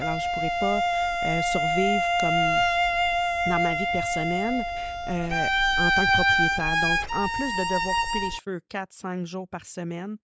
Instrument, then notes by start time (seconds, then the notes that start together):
violin
0.00 F5
5.29 G5
6.59 G#5
7.08 A#5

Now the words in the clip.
Alors, je pourrais pas euh, survivre comme dans ma vie personnelle euh, en tant que propriétaire. Donc, en plus de devoir couper les cheveux quatre, cinq jours par semaine,